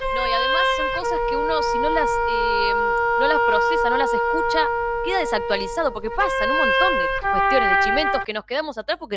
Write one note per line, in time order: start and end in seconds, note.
0.00 1.02 C5
1.02 6.19 A#4
6.19 7.22 C5
7.22 8.25 G4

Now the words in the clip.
No, y además son cosas que uno, si no las, eh, no las procesa, no las escucha, queda desactualizado, porque pasan un montón de cuestiones, de chimentos que nos quedamos atrás porque